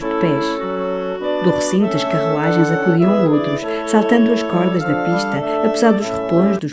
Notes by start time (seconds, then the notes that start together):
0.00 A3 C#4 E4 A4
0.58 F#3 F#4
1.18 B3 D4 D5
1.78 A3 C#4 A4 E5
2.38 D3 D4 F#5
2.68 C#4
2.98 E3 B3 G#4 E5
3.28 E4 D5
3.61 A3 A4 C#5
4.49 G3
4.78 F3 D4 F5
5.10 G3
5.40 A3 E5
5.84 D5
5.99 A2 C#4 E5
6.33 G4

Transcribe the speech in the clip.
de pés. Do recinto, as carruagens acudiam outros, saltando as cordas da pista, apesar dos repelões dos